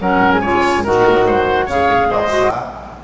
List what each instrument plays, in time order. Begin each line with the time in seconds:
0.00 bassoon F#3, clarinet C#4, oboe A#4, flute F#5
0.32 flute G#5
0.41 bassoon C#3, clarinet F4, oboe C#5
0.83 bassoon D#3, clarinet F#4, oboe A#4, flute F#5
1.26 oboe C5
1.65 bassoon C#3, clarinet G#4, oboe C#5, flute F5
2.09 bassoon G#3, oboe C5, flute D#5
2.29 clarinet F#4